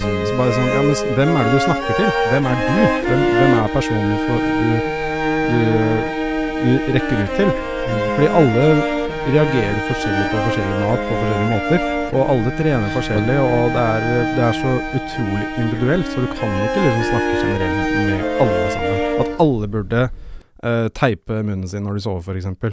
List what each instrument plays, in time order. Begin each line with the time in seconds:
0.00 cello G#3, viola G#4, violin C5 D#5
1.20 cello C#4, violin C#5 F5
1.80 cello A#3, viola A#4, violin G5
2.42 cello C4, viola D#4, violin C5 G#5
3.02 cello D4, viola F4, violin A#4 F5
3.63 cello D#4, viola D#4, violin G5
4.85 cello D#3
6.08 cello D#4
6.97 cello D4
7.26 cello C4, violin C5
7.58 cello A#3
7.86 cello G#3, violin F5
8.48 cello A#3, viola D4, violin A#4
9.08 cello D#3, viola D#4, violin G5
9.72 cello D#4
10.01 cello D4
10.31 cello C4, violin C5
10.57 cello A#3
10.91 cello G#3, violin F5
11.51 cello A#3, viola D4, violin A#4
12.12 cello D#3, viola D#4, violin G5
15.14 cello D#4
15.77 cello C#4
16.35 cello C4, violin C5 G#5
16.97 cello D4, viola F4, violin A#4
17.55 cello D#4, viola D#4, violin G5
18.17 cello A3, violin C5 F5
18.77 cello A#3, viola D4, violin A#4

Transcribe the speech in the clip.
Mm. Så bare sånn Ja, men hvem er det du snakker til? Hvem er du? Hvem, hvem er personen du, får, du, du, du rekker ut til? Mm. Fordi alle reagerer forskjellig på forskjellig mat på forskjellige måter. Og alle trener forskjellig, og det er, det er, så utrolig individuelt, så du kan ikke liksom snakke generelt mm. med alle sammen. At alle burde uh, teipe munnen sin når de sover, f.eks.